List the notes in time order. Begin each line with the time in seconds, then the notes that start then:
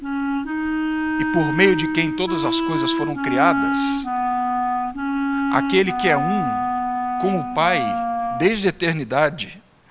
0.00 C#4
0.44 D#4
2.24 E4
3.13 C#4
4.03 B3
4.94 C#4
5.83 B3
7.60 A#3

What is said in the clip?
e por meio de quem todas as coisas foram criadas, aquele que é um com o Pai desde a eternidade,